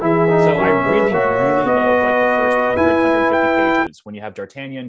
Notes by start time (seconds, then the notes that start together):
0.00 E3 E4 G#4 E5
0.28 D#4
0.55 F#3 C#4 A#4
0.84 G#3 B4
1.10 A#3 F#4 C#5
1.64 B3 B4 D#5
2.76 E4 G#5
3.32 G5